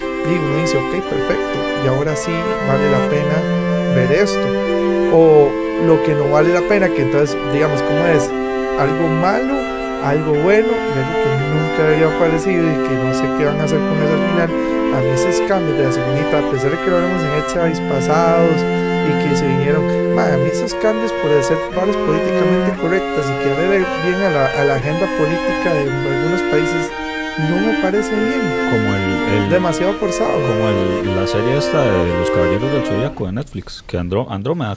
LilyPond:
<<
  \new Staff \with { instrumentName = "violin" } { \time 4/4 \tempo 4 = 58 c''4 d''4 e''4 d''4~ | d''4 c''2 d''4 | e''2 f''2 | e''4 d''4 c''4 d''4 |
e''4 f''2 c''4 | cis''4 dis''4 f''4 g''4 | gis''4 f''4 g''4 f''4~ | f''8 dis''4. d''4 c''8 d''16 dis''16 | }
  \new Staff \with { instrumentName = "violin" } { \time 4/4 g'2 c''2 | b'4 a'2 g'4~ | g'2 a'4 g'4~ | g'4. f'8 e'8 a'8 g'4~ |
g'4 a'2. | ais'4 c''4 cis''2 | c''4 ais'2 a'4 | ais'4 c''4 ais'2 | }
  \new Staff \with { instrumentName = "viola" } { \time 4/4 e'4 d'4 a'2 | g'8 f'8 e'4 f'8 e'8 d'4 | c'2. d'4 | c'4 b4 c'8 f'8 e'8 d'8 |
c'2. f'4~ | f'4 fis'4 gis'4 ais'4 | dis'4 f'4 dis'8 d'8 c'4 | d'8 dis'8 f'2 g'8 dis'8 | }
  \new Staff \with { instrumentName = "cello" } { \time 4/4 c'4 b4 a8 g8 f4 | g4 a2 b4 | c'4 ais4 a4 b4 | c'4 g4 a4 b4 |
c'4 f2. | ais4 gis8 fis8 cis'4 c'16 ais8. | c'4 d'4 dis'4 f'4 | ais4 a4 ais8 c'8 dis'8 c'8 | }
>>